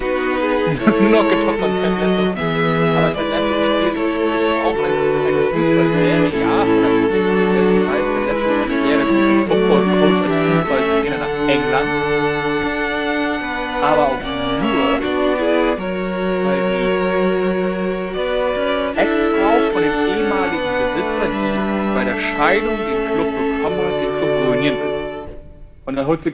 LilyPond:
<<
  \new Staff \with { instrumentName = "violin" } { \time 4/4 \tempo 4 = 76 b'4 cis''4 dis''4 e''4 | d''4 cis''4 b'2 | a'2 b'4 cis''4 | d''4 e''4 fis''2~ |
fis''2~ fis''8 e''8 d''4 | cis''2. d''4 | e''4 fis''2 e''4~ | e''2 d''2 | }
  \new Staff \with { instrumentName = "violin" } { \time 4/4 fis'8 gis'8 a'2 gis'4 | b'4 a'2 gis'4 | e'4 fis'4. e'4. | fis'4 g'8 a'2~ a'8~ |
a'4 b'4 d''8 cis''8 fis'8 gis'8 | ais'2. b'4 | a'2 b'2 | a'1 | }
  \new Staff \with { instrumentName = "viola" } { \time 4/4 dis'4 e'4 fis'4 b4 | e'2 fis'4 e'8 d'8 | cis'4 d'4. e'16 d'16 cis'8 e'8 | a8 d'4 cis'8 d'2~ |
d'2 cis'4 d'8 e'8 | fis'1 | e'4 d'2.~ | d'4 cis'4 fis'2 | }
  \new Staff \with { instrumentName = "cello" } { \time 4/4 b4 a8 gis8 fis4 e4 | gis4 a4 d4 e4 | a,4 fis4 gis4 a8 g8 | fis4 e8 a8 d2 |
d'4 b4 ais4 b4 | fis2. b8 cis'8 | d'8 cis'8 d'8 cis'8 b8 a8 g4 | a2 d2 | }
>>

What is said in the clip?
nur noch getoppt von Ted Lasso. Aber Ted Lasso spielt, ist auch ein, eine Fußballserie, ja, oder wer es nicht weiß, Ted Lasso ist eine Serie, da kommt ein Football-Coach als Fußballtrainer nach England. Aber auch nur, weil die Ex-Frau von dem ehemaligen Besitzer, die bei der Scheidung den Club bekommen hat, den Club ruinieren will. Und dann holt sie